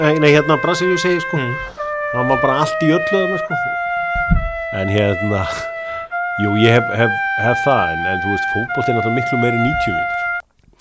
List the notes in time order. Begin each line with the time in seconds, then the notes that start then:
0.00 C5
1.77 D5
2.60 D#5
3.49 F5
4.34 E5
6.10 F5
6.97 G5
8.68 F5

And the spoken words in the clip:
eh, nei, hérna Brasilíu segi sko Mm. Hann var bara allt í öllu þarna sko. En hérna jú, ég hef, hef, hef það en, en þú veist, fótbolt er náttúrulega miklu meiri 90 mínútur.